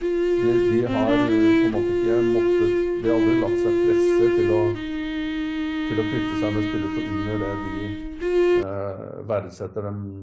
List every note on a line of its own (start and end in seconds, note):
0.01 0.85 F4
0.85 1.07 C4
1.07 1.28 D4
1.28 1.71 E4
1.73 3.03 F4
3.04 3.46 E4
3.46 4.74 F4
4.74 8.19 D#4
8.21 8.63 F4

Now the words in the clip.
De, de, har på en måte ikke måttet De har aldri latt seg presse til å, til å kvitte seg med spillere for under det de eh, verdsetter dem